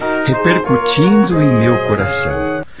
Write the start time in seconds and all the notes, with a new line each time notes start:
0.00 D#4 F#4 A#4
0.32 G#4 C5
0.64 A#3 F4 A#4 C#5
1.02 F#4
1.30 G#3 G#4 C5 D#5
1.63 F#3
1.98 C#3 C#5 F5
2.29 D#3 F#5